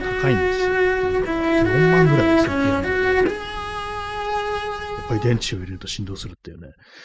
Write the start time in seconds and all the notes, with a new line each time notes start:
0.00 F#4
1.25 E4
1.65 F#4
2.05 E4
2.47 C#4
2.83 F#4
3.26 G#4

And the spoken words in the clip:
高いんですよ。なんか、4万ぐらいするピアニカで、やっぱり電池を入れると振動するっていうね、